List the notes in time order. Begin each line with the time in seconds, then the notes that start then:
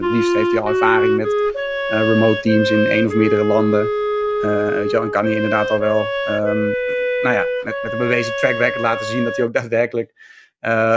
0.00 F4
0.63 F#4
1.21 G#4
1.54 C#5
2.45 C5
3.07 G#4
5.20 C5
5.79 C#5
6.42 B4
7.66 C#5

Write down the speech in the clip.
Het liefst heeft hij al ervaring met uh, remote teams in één of meerdere landen. weet je wel, en kan hij inderdaad al wel, um, nou ja, met, met een bewezen track record laten zien dat hij ook daadwerkelijk